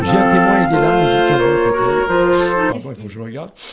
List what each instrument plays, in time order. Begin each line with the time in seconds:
0.00 bassoon F3, clarinet C4, oboe A4, flute F5
0.70 bassoon A3, clarinet F4, oboe C5
1.38 bassoon A#3, flute C#5
1.72 clarinet F#4, oboe A#4
2.07 bassoon F3, clarinet F4, flute C5
2.38 oboe A4
2.55 clarinet D#4